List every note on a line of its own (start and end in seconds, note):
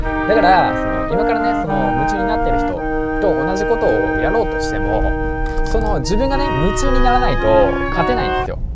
0.00 0.27 D#4
0.00 1.11 D#4
0.00 1.12 G4
0.00 0.57 A#4
0.30 0.54 D4
0.54 1.07 C4
0.54 1.11 D#5
1.07 1.35 A#3
1.07 1.65 D4
1.07 6.29 A#4
1.07 1.65 F5
1.38 1.65 G#3
1.65 1.92 G3
1.65 2.46 D#4
1.65 2.16 G5
1.96 2.16 G#3
2.16 2.71 A#3
2.16 2.71 F5
2.46 2.74 D4
2.74 6.28 D#3
2.74 6.29 D#4
2.74 6.03 G5
6.03 6.82 A#5
6.29 6.83 D#4
6.29 7.36 F#4
6.29 7.65 D#5
6.82 7.37 B3
6.82 7.91 G#5
7.36 7.90 C#4
7.36 7.90 F4
7.67 8.17 C#5
7.90 8.45 D#4
7.90 8.46 F#4
7.90 8.46 F#5
8.17 8.44 C5